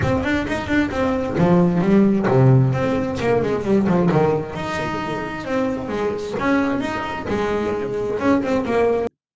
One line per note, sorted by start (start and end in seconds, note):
0.02 0.23 C4
0.23 0.46 D4
0.47 0.67 D#4
0.67 0.90 D4
0.90 1.36 C4
1.37 1.81 F3
1.81 2.26 G3
2.27 2.73 C3
2.73 3.18 C4
3.20 3.42 A#3
3.42 3.64 G#3
3.64 3.86 G3
3.87 4.09 F3
4.11 4.55 D#3
4.55 5.44 D#4
5.44 5.88 C4
5.88 6.34 G#3
6.39 6.80 C#4
6.80 7.25 D#4
7.28 8.19 G#3
8.19 8.42 C#4
8.42 8.65 C4
8.65 9.07 A#3